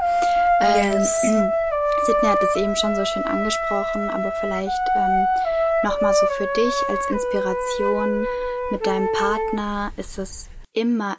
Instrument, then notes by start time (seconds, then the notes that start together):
flute
0.00 F5
0.87 E5
1.70 D5
2.54 E5
4.64 F#5
5.44 E5
5.87 D5
6.28 C#5
7.12 B4
8.80 A4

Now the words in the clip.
yes. Ähm, Sidney hat es eben schon so schön angesprochen, aber vielleicht ähm, nochmal so für dich als Inspiration mit deinem Partner ist es immer,